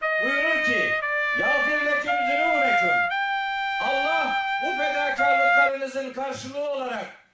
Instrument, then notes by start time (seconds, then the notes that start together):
trumpet
0.01 D#5
1.01 D5
2.06 F5
3.09 G5
5.17 F5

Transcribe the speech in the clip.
Buyurur ki Yağfir leküm zünûbeküm Allah bu fedakarlıklarınızın karşılığı olarak